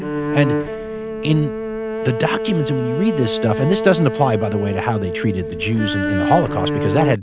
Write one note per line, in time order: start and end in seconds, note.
0.00 0.65 D3
0.65 5.76 A3
5.77 6.45 D4
6.46 7.15 D3